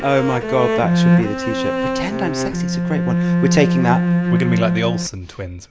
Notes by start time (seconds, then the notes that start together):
0.00 A#3
0.41 A3
0.82 F3
1.23 C4
2.08 C3
2.52 F3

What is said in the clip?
Oh my God, that should be the T-shirt. Pretend I'm sexy. It's a great one. We're taking that. We're going to be like the Olsen twins.